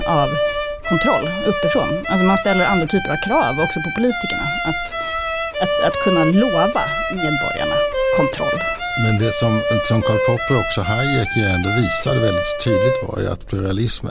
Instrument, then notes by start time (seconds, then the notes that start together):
violin
0.00 D5
0.84 E5
1.21 D5
2.03 E5
2.43 F5
2.87 G5
4.08 F5
4.91 E5
5.53 D5
5.92 C#5
6.33 D5
6.74 E5
7.16 F5
7.57 D5
7.92 C5
8.37 D5
8.56 E5
8.78 F5
9.20 D5
10.01 C5
10.37 E5
10.83 F5
11.24 G5
11.63 F5
11.81 E5
12.05 D5
12.65 C5